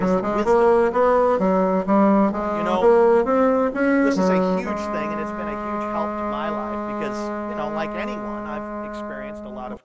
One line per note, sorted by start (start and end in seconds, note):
0.00 0.22 F#3
0.22 0.45 G#3
0.45 0.91 A#3
0.92 1.38 B3
1.38 1.85 F#3
1.86 2.32 G3
2.32 2.78 G#3
2.80 3.24 A#3
3.24 3.71 C4
3.74 4.15 C#4
4.15 4.62 F#3
4.64 9.76 G#3